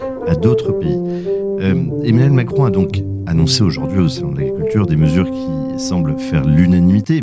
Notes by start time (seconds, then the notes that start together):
0.00 C4
0.21 B3
0.40 A3
0.63 G3
0.83 F3
1.24 G3
1.65 C3
1.89 D3
2.10 E3
2.28 F3
2.50 G3
2.90 G2
3.34 C3
3.76 C4
4.15 F3
4.38 G3
4.58 A3
4.79 F3
5.01 C4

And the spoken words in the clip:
à d'autres pays. Emmanuel Macron a donc annoncé aujourd'hui au Salon de l'Agriculture des mesures qui semblent faire l'unanimité.